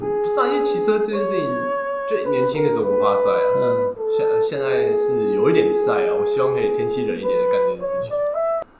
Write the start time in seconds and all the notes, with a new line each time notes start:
0.01 G#4
1.12 C#5
2.25 B4
2.54 A#4
2.82 B4
3.96 A4
4.53 G#4
7.21 B4
7.79 C#5
8.10 D5
8.34 E5